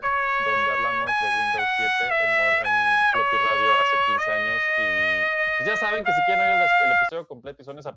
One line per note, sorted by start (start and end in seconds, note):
0.02 1.06 C#5
1.06 1.58 G#5
1.58 2.10 F#5
2.10 2.63 E5
2.63 3.13 G#5
3.13 4.18 C#5
4.18 6.02 D#5
6.05 7.09 F5